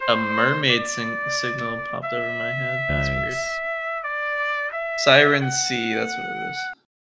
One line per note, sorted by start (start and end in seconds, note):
0.00 0.66 C5
0.68 2.01 D5
2.01 4.03 E5
4.03 4.70 D5
4.72 5.39 E5
5.40 6.74 F#5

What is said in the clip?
a mermaid sing- signal popped over my head. That's weird. nice. Siren Sea, that's what it is.